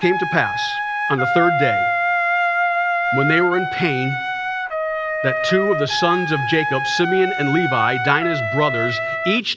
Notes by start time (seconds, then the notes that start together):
0.00 G#5
1.17 F5
3.51 F#5
4.70 D#5
5.88 G#5
7.03 F#5
8.20 E5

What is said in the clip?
came to pass on the third day, when they were in pain, that two of the sons of Jacob, Simeon and Levi, Dinah's brothers, each